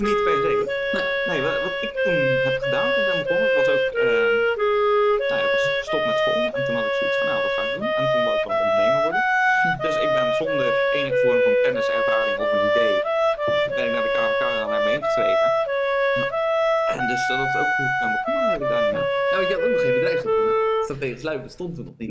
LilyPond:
\new Staff \with { instrumentName = "clarinet" } { \time 4/4 \tempo 4 = 92 gis'4 cis''2 c''4 | cis''4 c''4 ais'4 gis'4 | cis''4 dis''4 cis''2 | dis''4 e''4 fis''4 dis''4 |
cis''4 b'4 cis''4 d''4 | e''8 d''8 cis''4. d''8 e''4 | cis''4 e''4 fis''2 | e''8 d''8 cis''4 b'4 a'4 | }